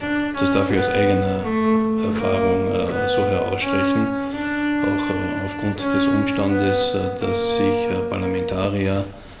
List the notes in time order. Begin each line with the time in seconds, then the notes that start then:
0.00 D4
0.34 C#4
0.75 B3
1.44 A3
2.17 A#3
2.90 B3
3.61 C#4
4.32 D4
5.78 C#4
6.49 B3
7.21 A#3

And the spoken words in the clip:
Das darf ich aus eigener Erfahrung äh, so herausstreichen, auch äh, aufgrund des Umstandes, äh, dass sich Parlamentarier